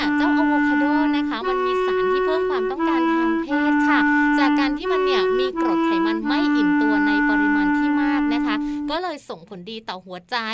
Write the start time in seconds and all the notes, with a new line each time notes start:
0.00 D4
1.40 F#4
2.75 E4
3.47 D4
4.81 F#4
5.52 E4
6.21 D4